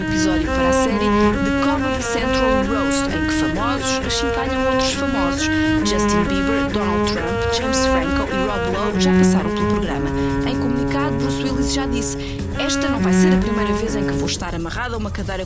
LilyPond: \new Staff \with { instrumentName = "cello" } { \time 4/4 \tempo 4 = 134 dis'4 c'4 gis4 cis'4 | c'8 ais8 c'4 cis'4 dis'4 | cis'8 c'8 ais4 c'4 cis'4 | dis'4 gis4 cis'4 gis4 |
ais4 c'4 cis'8 c'8 ais8 gis8 | fis4 gis4 cis2~ | cis1 | cis'4 fis4 gis4 cis4 | }